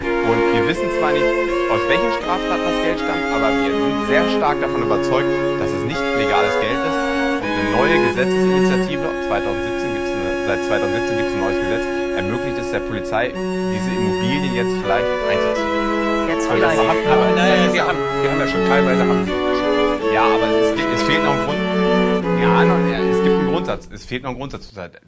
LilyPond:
<<
  \new Staff \with { instrumentName = "violin" } { \time 4/4 \tempo 4 = 81 ais'4 c''4 cis''4 dis''4 | f''4 dis''4 cis''2 | f''4 fis''4 gis''4 ais''4 | gis''1~ |
gis''2 ais''2 | d''4 e''4 cis''4 d''4 | e''2 d''4 cis''8 d''8 | e''4 d''4 b'4 a'4 | }
  \new Staff \with { instrumentName = "violin" } { \time 4/4 f'4 c''4. ais'8 gis'4~ | gis'1 | cis''2 b'4 cis''4~ | cis''1~ |
cis''1 | b'2 a'2 | gis'4 a'8 gis'8 fis'8 gis'8 a'4 | b'4 a'4 gis'4 fis'4 | }
  \new Staff \with { instrumentName = "viola" } { \time 4/4 cis'4 f'2 dis'4~ | dis'8 cis'4 c'8 f'2 | gis'4 cis'4 dis'8 f'8 fis'4 | f'1~ |
f'2 fis'2~ | fis'4 e'2 a8 b8 | cis'2 d'4 e'4~ | e'4 a8 b8 cis'2 | }
  \new Staff \with { instrumentName = "cello" } { \time 4/4 ais4 a4 ais4 c'4 | cis'4 gis4 cis2 | cis'8 b8 ais4 gis4 fis4 | cis'1~ |
cis'2 fis2 | b8 a8 gis4 a4 fis4 | cis4 fis4 b4 a4 | gis4 fis4 f4 fis4 | }
>>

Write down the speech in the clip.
Und wir wissen zwar nicht, aus welchen Straftaten das Geld stammt, aber wir sind sehr stark davon überzeugt, dass es nicht legales Geld ist. Und eine neue Gesetzesinitiative, 2017 gibt's eine, seit 2017 gibt es ein neues Gesetz, ermöglicht es der Polizei, diese Immobilien jetzt vielleicht einzuziehen. Jetzt Aber, vielleicht. haben, aber, Aber naja, sie, ja- haben, sie haben ja schon, teilweise haben sie sie ja schon eingezogen. Ja, aber es, ist, es fehlt noch ein. Grund. Ja, es gibt einen Grundsatz. Es fehlt noch ein Grundsatz. zurzeit.